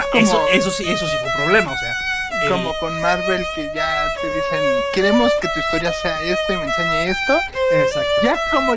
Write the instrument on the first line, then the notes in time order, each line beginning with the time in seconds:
violin
0.00 C#5
0.83 D#5
1.25 E5
1.68 F#5
2.30 E5
2.52 D#5
3.75 E5
4.16 C#5
4.98 D5
5.42 E5
5.84 D#5
6.67 E5
7.07 G5
7.54 C5
7.91 D5
8.34 E5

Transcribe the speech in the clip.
es como, eso, eso sí, eso sí fue un problema, o sea. el- como con Marvel que ya te dicen, queremos que tu historia sea esto y me enseñe esto. Exacto. Ya como